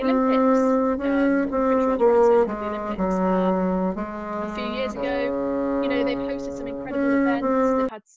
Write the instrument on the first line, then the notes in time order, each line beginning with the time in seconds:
bassoon
0.00 C4
0.97 C#4
1.51 C4
1.98 A#3
2.46 G#3
2.97 F#3
3.95 G#3
4.94 C#3
6.89 C#4
7.41 C4